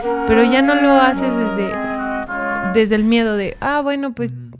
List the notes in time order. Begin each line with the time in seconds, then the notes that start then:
0.00 A#3 C#4 A#4 F#5
0.30 C4
0.57 C#4 G#4 F5
1.13 F#3 A#4 D#5
1.68 G#3 C4 G#4
1.98 F#4
2.25 C#3 G#3 F4 C#5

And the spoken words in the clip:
pero ya no lo haces desde, desde el miedo de, ah, bueno, pues